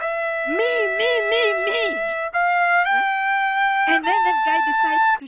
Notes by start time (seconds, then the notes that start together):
0.00 E5
2.33 F5
2.84 G5
4.03 A5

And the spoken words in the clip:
me, me, me, me. Yeah? And then that guy decides to